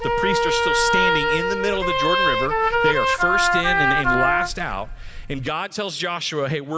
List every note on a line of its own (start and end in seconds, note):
0.00 1.80 A#4
1.80 2.48 C5
2.49 2.71 A4
2.71 2.93 A#4
2.94 3.16 C5
3.18 3.63 F4
3.63 4.04 G4
4.04 4.49 F4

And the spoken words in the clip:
The priests are still standing in the middle of the Jordan River. They are first in and, and last out. And God tells Joshua, hey,